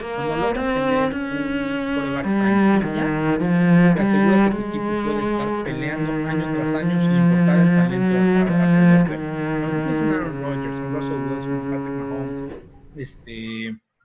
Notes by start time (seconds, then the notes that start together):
0.00 A#3
0.55 C4
1.11 C#4
2.24 G3
2.83 D#3
3.40 F3
3.97 G3
4.51 G#3
5.68 D#3
6.80 F3
7.90 F#3
8.49 F3
9.07 D#3
10.22 C#3